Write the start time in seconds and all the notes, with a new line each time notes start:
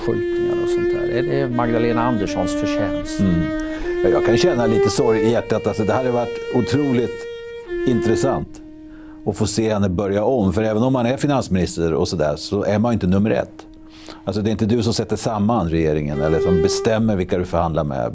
0.00 F4
1.51 D#4
2.27 D4
3.03 D#4
3.83 F4
4.59 G4
4.96 A4
5.36 A#4
7.66 F4
8.43 D#4
16.12 G4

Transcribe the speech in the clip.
skjutningar och sånt där. Är det Magdalena Anderssons förtjänst? Mm. Jag kan känna lite sorg i hjärtat. Alltså, det här har varit otroligt intressant och få se henne börja om. För även om man är finansminister och sådär så är man inte nummer ett. Alltså det är inte du som sätter samman regeringen eller som bestämmer vilka du förhandlar med,